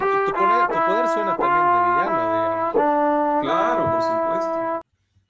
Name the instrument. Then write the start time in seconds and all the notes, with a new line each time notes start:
trombone
0.00 G4
0.34 F4
0.70 E4
1.41 F4
2.06 E4
2.76 D4
3.45 E4